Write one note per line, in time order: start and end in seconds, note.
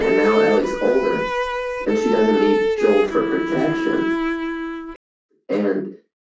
0.00 0.60 A4
0.63 1.86 B4
1.88 2.77 A4
2.77 3.08 G#4
3.10 4.95 E4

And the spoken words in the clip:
and now Ellie's older, and she doesn't need Joel for protection, and